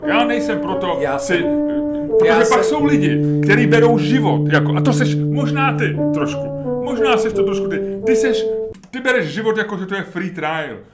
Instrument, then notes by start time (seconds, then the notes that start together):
tuba
0.02 D4
0.70 C#4
1.41 D4
2.08 A3
2.79 D3
5.96 D4
6.30 C#4
6.64 B3
6.96 A3
7.33 G3
8.01 A3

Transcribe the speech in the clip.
Já nejsem proto Já si... jsem- Protože já pak jsem- jsou lidi, kteří berou život. Jako, a to seš možná ty trošku. Možná seš to trošku ty. Ty seš, ty bereš život jako, že to je free trial.